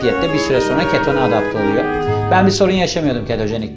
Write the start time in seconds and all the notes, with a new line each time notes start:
0.00 A#3 C#4 F#4 C#5
0.27 G#3 E4 G#4
0.52 G3 D#4 A#4 D#5
0.78 C#5
1.03 G#3 B4
1.29 G#4
1.52 D#3 C#4 G4 A#4
1.76 B3 G#4
2.05 G#2 D#4